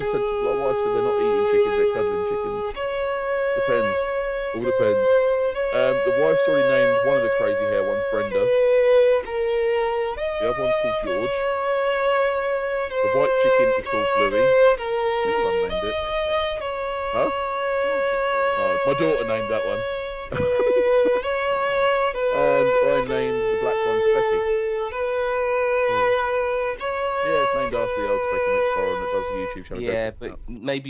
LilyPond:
\new Staff \with { instrumentName = "violin" } { \time 4/4 \tempo 4 = 65 gis'2. cis''4~ | cis''4 c''4 cis''2~ | cis''4 b'4 ais'4 dis''4 | cis''2 c''4 cis''8 c''8 |
ais'4 dis''4 cis''2~ | cis''2 b'4 cis''4 | b'4 a'2 b'4~ | b'4 cis''4 b'2 | }